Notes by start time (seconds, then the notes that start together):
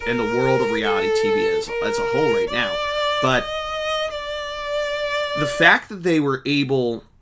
0.00 A#4
0.81 A4
1.67 A#4
2.47 D5
3.30 D#5
4.10 D5